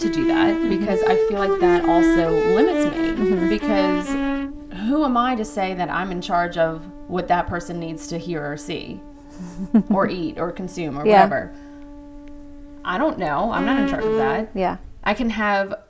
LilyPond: \new Staff \with { instrumentName = "viola" } { \time 4/4 \tempo 4 = 133 e'2 a'4 g'8 f'8 | e'4 a'4 d'8 e'8 fis'8 e'8 | d'4 cis'4 d'2~ | d'1~ |
d'1~ | d'1~ | d'1~ | d'2 cis'4 a4 | }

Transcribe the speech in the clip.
to do that mm-hmm. because I feel like that also limits me mm-hmm. because who am I to say that I'm in charge of what that person needs to hear or see or eat or consume or Yeah. whatever? I don't know. I'm not in charge of that. Yeah. I can have